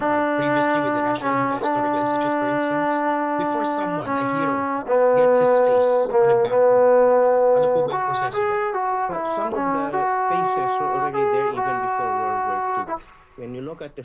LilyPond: \new Staff \with { instrumentName = "trombone" } { \time 4/4 \tempo 4 = 148 d'2. cis'4 | d'1~ | d'2 cis'2 | b2. ais4 |
b2.~ b8 fis'8~ | fis'8 gis'4 fis'4 e'4 cis'8~ | cis'8 fis'2. gis'8~ | gis'8 fis'2.~ fis'16 e'16 | }